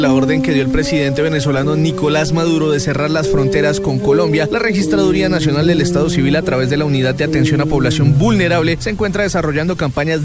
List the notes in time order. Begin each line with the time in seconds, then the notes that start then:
0.00 C4
0.80 C#4
1.62 F#3
3.19 G3
3.98 G#3
4.79 D#3
5.59 F3
6.40 F#3
7.23 D#3
7.99 B2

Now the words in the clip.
la orden que dio el presidente venezolano Nicolás Maduro de cerrar las fronteras con Colombia, la Registraduría Nacional del Estado Civil a través de la Unidad de Atención a Población Vulnerable se encuentra desarrollando campañas